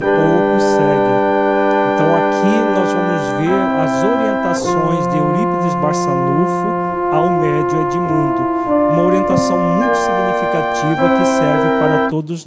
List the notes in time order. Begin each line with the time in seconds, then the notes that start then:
0.00 G3 D4 B4 G5
3.45 C4 E4 C5
4.61 F3 F4 A5
6.90 F4
8.07 E4
8.65 D4 D5
9.27 C4
9.80 A#3 G5
10.97 C4 E4 C5
11.54 A#4